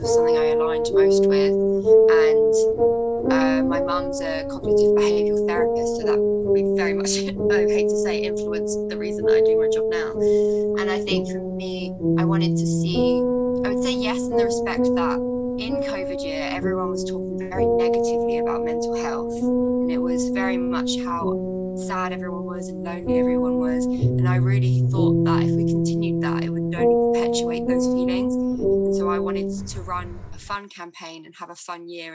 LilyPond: \new Staff \with { instrumentName = "tuba" } { \time 4/4 \tempo 4 = 65 ais4 g4 a4 ais8 c'8 | cis'4 gis4 ais8 gis8 g4 | gis2 a4 gis4 | fis4 e4 b4. ais8 |
b4 cis'4 fis4 ais4~ | ais4 b2 fis4~ | fis4 b4 b,4 e4~ | e4 ais4 b4 g4 | }